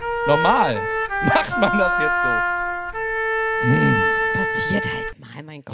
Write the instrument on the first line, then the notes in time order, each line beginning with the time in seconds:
oboe
0.00 A#4
0.74 A4
1.08 G4
1.49 F4
2.93 A4